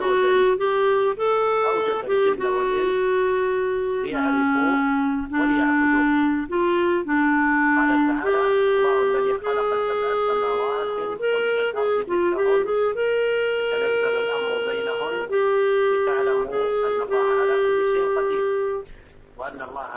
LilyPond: \new Staff \with { instrumentName = "clarinet" } { \time 4/4 \tempo 4 = 102 fis'4 g'4 a'4. g'8 | fis'2. cis'4~ | cis'4 d'2 f'4 | d'2 g'2 |
gis'2. ais'4 | gis'8 f'8 g'8 gis'8 ais'2~ | ais'2 g'2 | gis'4 g'2. | }